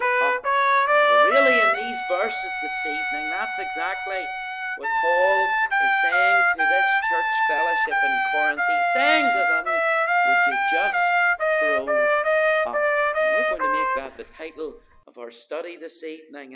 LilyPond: \new Staff \with { instrumentName = "trumpet" } { \time 4/4 \tempo 4 = 137 b'4 cis''4 d''4 e''4 | fis''1~ | fis''2. a''4~ | a''4 g''4 f''4 g''4 |
a''2 g''4. f''8~ | f''2 e''4 f''4 | g''4 f''4 dis''4 d''4 | dis''4 d''4 dis''4 c''4 | }